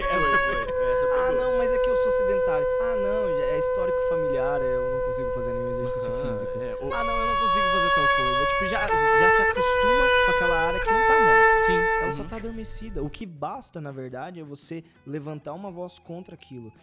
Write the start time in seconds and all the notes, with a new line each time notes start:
0.00 C#5
0.65 B4
6.90 C#5
8.88 A4
9.55 B4
10.86 A4